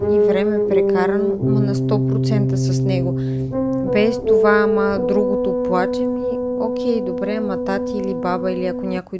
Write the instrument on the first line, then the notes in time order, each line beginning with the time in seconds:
tuba
0.00 G#3
0.68 G3
1.41 C3
3.51 C4
3.86 B3
4.24 A3
4.95 B3